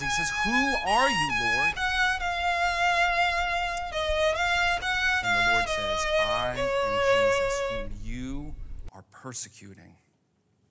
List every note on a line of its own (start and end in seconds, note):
0.00 0.86 G#5
0.86 1.29 A#5
1.29 1.73 G#5
1.76 2.19 F#5
2.19 3.91 F5
3.91 4.35 D#5
4.35 4.79 F5
4.81 5.23 F#5
5.23 5.66 F5
5.66 6.53 D#5
6.56 7.87 C#5